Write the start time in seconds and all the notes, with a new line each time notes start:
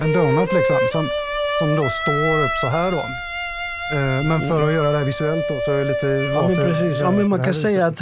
0.01 A#4
0.45 C5
0.91 D5
1.81 E5
2.70 F5
4.57 D5